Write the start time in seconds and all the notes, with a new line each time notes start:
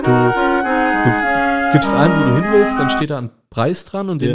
0.00 D#4 F#4 A#4 F#5
0.33 C#4 F4
0.63 C4 D#4 G#4
0.93 G#3
1.22 C#4 F5
1.81 G3 A#4 D#5
2.41 G#3 C4 G#4
2.75 F#4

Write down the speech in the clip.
Du, du gibst ein, wo du hin willst, dann steht da ein Preis dran und den Ja.